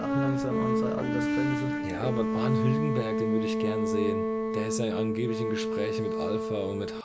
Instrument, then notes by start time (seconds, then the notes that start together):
double bass
0.00 C#4
0.49 A3
1.00 D4
2.04 A3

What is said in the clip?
auch langsam an seine Altersgrenze. Ja, aber oh, ein Hülkenberg, den würde ich gern sehen. Der ist ja angeblich in Gesprächen mit Alpha und mit